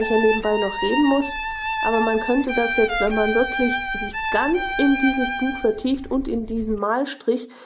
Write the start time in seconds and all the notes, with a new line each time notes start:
0.00 A5
0.42 A#5
1.21 A5
2.48 G5
2.89 F5
3.10 G5
4.12 A5
4.53 G5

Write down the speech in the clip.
ich ja nebenbei noch reden muss. Aber man könnte das jetzt, wenn man wirklich sich ganz in dieses Buch vertieft und in diesen Malstrich,